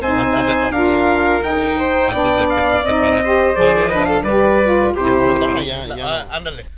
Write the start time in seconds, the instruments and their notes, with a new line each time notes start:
0.00 bassoon C4, saxophone D#4, violin C5, trumpet G#5
0.69 bassoon D4, saxophone F4, violin A#4, trumpet F5
1.42 saxophone D#4, bassoon D#4, trumpet G5
1.77 violin C5
2.11 bassoon B3, saxophone D4, violin D5
2.49 trumpet F5
2.83 bassoon C4, saxophone D#4, trumpet D#5
3.23 saxophone G4, violin C5
3.54 bassoon F3, saxophone G#4, trumpet D5
3.88 saxophone D4, violin B4, trumpet D#5
4.05 violin A4, trumpet F5
4.22 bassoon G3, saxophone G4, violin B4, trumpet D5
4.63 saxophone F4
4.93 bassoon C3, saxophone E4, violin G4, trumpet C5